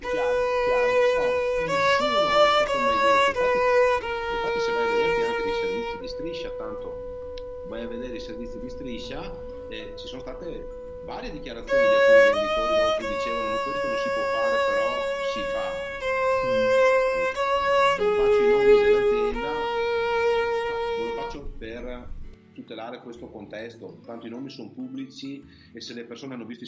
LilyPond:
\new Staff \with { instrumentName = "violin" } { \time 4/4 \tempo 4 = 90 b'2~ b'8 cis''8 d''4 | cis''4 b'4 ais'2~ | ais'4 b'2.~ | b'1~ |
b'4. cis''4 dis''4 cis''8~ | cis''1 | c''2 cis''4 gis'4~ | gis'4 ais'2. | }